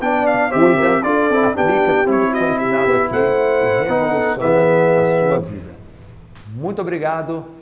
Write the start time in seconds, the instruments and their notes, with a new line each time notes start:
0.00 tuba B3, trombone D4, horn D5, trumpet G5
0.26 trumpet F5
0.49 tuba C4, trombone G4, horn C5, trumpet E5
0.76 horn A#4
1.02 tuba D4, trombone F4, horn A4, trumpet D5
1.29 tuba C4, trombone E4
1.54 tuba B3, trombone D4, horn G4, trumpet G5
2.05 tuba C4, trombone E4, trumpet C#5
2.31 horn F#4, trumpet D#5
2.57 horn G4, trumpet E5
2.86 tuba B3
3.12 tuba A3, horn C5, trumpet F#5
3.87 tuba B3, trombone D#4, horn B4
4.11 horn A4
4.39 tuba E3, trombone B3, horn G#4, trumpet E5